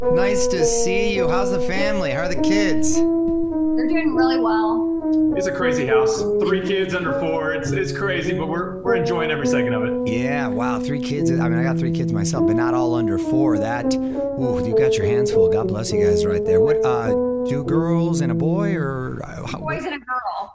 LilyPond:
\new Staff \with { instrumentName = "tuba" } { \time 4/4 \tempo 4 = 102 b4 ais4 b4 cis'4 | dis'4 e'4 dis'4 e'4~ | e'8 dis'8 cis'8 b8 a8 gis8 fis4 | cis'4 cis4 fis4 ais4 |
b2. e4~ | e4 e'4. dis'8 cis'8 c'8 | cis'8 b8 a8 gis8 a8 fis8 gis4 | a4 b4 e2 | }